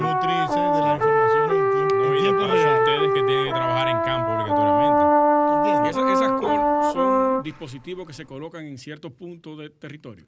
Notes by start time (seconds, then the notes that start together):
0.00 F#4
0.48 D4
0.99 A4
1.48 G4
2.48 A4
2.97 G4
3.49 E4
4.47 D4
5.92 C4
6.46 D4
6.94 C4